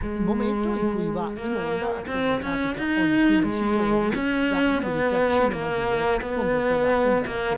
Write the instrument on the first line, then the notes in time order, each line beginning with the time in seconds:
cello
0.02 G#3
1.36 A#3
2.07 C4
2.41 C#4
2.77 D#4
3.43 G#3
4.14 C#4
4.82 B3
5.51 A#3
6.21 B3
7.26 A#3